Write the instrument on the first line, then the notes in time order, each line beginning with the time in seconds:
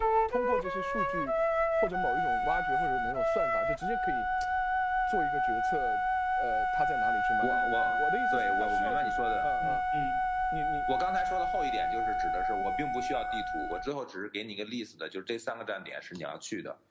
flute
0.00 A4
0.30 B4
0.63 C#5
1.26 E5
1.91 F#5
3.13 E5
3.78 F#5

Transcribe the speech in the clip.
通过这些数据或者某一种挖掘或者某一种算法，就直接可以做一个决策？呃，他在哪里去卖？我我我的意思是对我我明白你说的嗯嗯，嗯，你你我刚才说的后一点就是指的是我并不需要地图，我最后只是给你一个 list 的，就是这三个站点是你要去的。